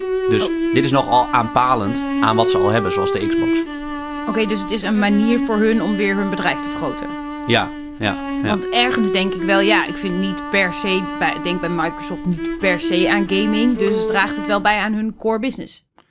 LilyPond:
\new Staff \with { instrumentName = "viola" } { \time 4/4 \tempo 4 = 131 fis'4 e'4 d'2 | cis'4 fis'4 g'4 e'4 | d'2~ d'8 cis'16 b16 cis'4 | d'1~ |
d'4. cis'4 fis'4.~ | fis'8 e'4 d'2~ d'8~ | d'2. e'8 d'8 | e'4 d'4 a4 d'4 | }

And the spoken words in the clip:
Dus Oh. dit is nogal aanpalend aan wat ze al hebben, zoals de Xbox. Oké, dus het is een manier voor hun om weer hun bedrijf te vergroten. Ja, ja, ja. Want ergens denk ik wel, ja, ik vind niet per se, bij, denk bij Microsoft niet per se aan gaming. Dus draagt het wel bij aan hun core business.